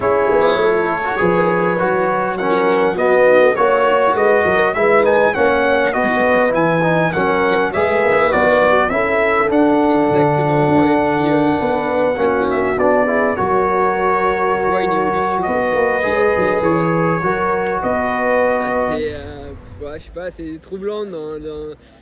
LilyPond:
<<
  \new Staff \with { instrumentName = "trumpet" } { \time 4/4 \tempo 4 = 101 cis''1 | fis''4 dis''4 cis''4 dis''4 | e''8 gis''8 fis''4 dis''4 gis''4 | fis''4 e''4 d''4 e''4 |
fis''1~ | fis''4 e''8 d''4 cis''4.~ | cis''2 dis''2 | cis''2 dis''2 | }
  \new Staff \with { instrumentName = "horn" } { \time 4/4 gis'4 a'4 b'2 | ais'4 fis'4 cis''4 b'8 ais'8 | b'4 cis''4 b'2 | ais'4 b'2 a'4~ |
a'2.~ a'8 b'8~ | b'8 fis'4. gis'8 ais'4.~ | ais'2 b'2~ | b'4 ais'4 b'2 | }
  \new Staff \with { instrumentName = "trombone" } { \time 4/4 e'4.~ e'16 fis'16 gis'4 fis'4 | cis'4 b4 fis'2 | e'8 dis'8 cis'4 fis'4 e'8 dis'8 | cis'4 gis'4 fis'4 e'4 |
d'1~ | d'8 cis'4 d'8 e'8 fis'4.~ | fis'2. gis'4~ | gis'4 fis'2. | }
  \new Staff \with { instrumentName = "tuba" } { \time 4/4 cis'8 b8 a4 f4 fis4~ | fis4 b4 ais4 gis8 fis8 | gis4 ais4 b4 e4 | fis4 gis8 ais8 b4 cis'4 |
d'4 d4 d'4. b8~ | b8 ais4 b4 fis4.~ | fis2 b8 ais8 gis8 fis8 | e4 fis4 b2 | }
>>